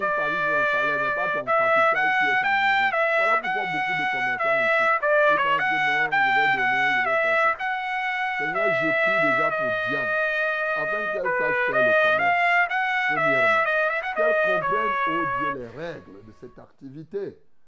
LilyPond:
\new Staff \with { instrumentName = "trumpet" } { \time 4/4 \tempo 4 = 123 d''2. e''4 | fis''4 g''4 e''4 fis''4~ | fis''4 e''4~ e''16 d''8. cis''8 fis''8~ | fis''8 g''4 fis''4 e''4 fis''8~ |
fis''4. e''2 dis''8~ | dis''2. b'4 | dis''4 f''4 fis''4 e''4 | dis''8 e''16 fis''16 dis''4 cis''2 | }